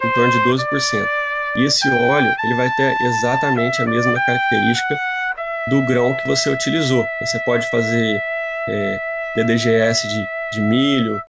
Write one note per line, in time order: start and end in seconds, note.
0.00 0.55 C5
0.57 1.76 D5
1.80 2.37 G5
2.37 3.56 A5
3.56 3.86 E5
3.86 4.15 D5
4.15 4.74 G5
4.74 5.34 F#5
5.36 11.27 E5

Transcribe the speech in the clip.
em torno de 12%. E esse óleo ele vai ter exatamente a mesma característica do grão que você utilizou. Você pode fazer é, DDGS de, de milho,